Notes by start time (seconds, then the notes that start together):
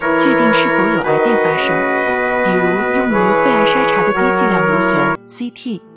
0.00 E3 E4 A#4 C#5
1.02 D#3 F#4 B4 D#5
1.55 C#3
2.04 B2
3.08 E3 G#4 C#5
4.11 F#3 F#4 A#4
4.67 E4